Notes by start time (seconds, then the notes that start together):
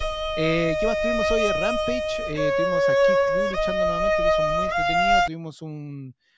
0.00 D#5
2.36 C#5
3.53 D#5
4.71 F5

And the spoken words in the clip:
Eh, ¿Qué más tuvimos hoy en Rampage? Eh, tuvimos a Keith Lee luchando nuevamente, que es muy entretenido. Tuvimos un